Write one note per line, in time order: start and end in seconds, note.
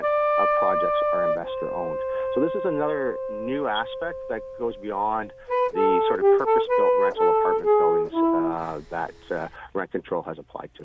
0.00 1.39 D5
1.39 5.47 C5
5.47 5.71 B4
5.72 6.17 A4
6.17 6.40 G4
6.43 6.66 A4
6.66 7.13 B4
7.15 7.61 A4
7.61 8.08 G#4
8.09 8.56 E4